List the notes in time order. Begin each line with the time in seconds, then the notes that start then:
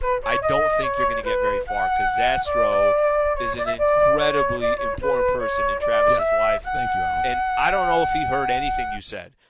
0.01 B4
0.22 C#5
0.42 D#5
0.82 C#5
1.24 B4
1.66 F#5
2.45 D5
3.35 C#5
3.57 D5
3.65 E5
3.78 D5
4.18 C#5
4.60 D5
4.76 C#5
5.01 B4
5.39 C#5
5.81 D5
6.18 E5
6.63 F#5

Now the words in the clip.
I don't think you're going to get very far because Zastro is an incredibly important person in Travis's Yes. life. Thank you, Alan. And I don't know if he heard anything you said